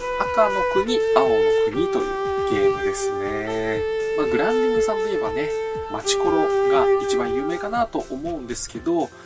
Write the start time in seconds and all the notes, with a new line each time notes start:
0.00 B4
0.86 A4
1.73 G4
3.45 A4
6.02 G4